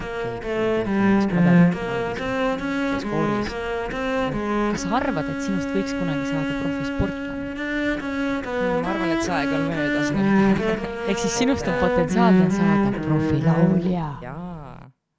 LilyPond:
\new Staff \with { instrumentName = "cello" } { \time 4/4 \tempo 4 = 139 ais4 a4 g4 f4 | ais4 c'4 cis'4 gis4 | ais4 c'4 gis4 cis'4~ | cis'1~ |
cis'4. d'4 cis'4 b8~ | b8 e'4 cis'4 d'4 g8~ | g8 a8 ais2 b4 | fis4 g4 dis4 e4 | }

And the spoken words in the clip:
keegi ja keegi mängis klaverit ja laulis ja käis kooris, et jah. kas sa arvad, et sinust võiks kunagi saada profisportlane? Hmm, ma arvan, et see aeg on möödas nüüd ehk siis sinust on äh, potentsiaalne saada profilaulja. jaa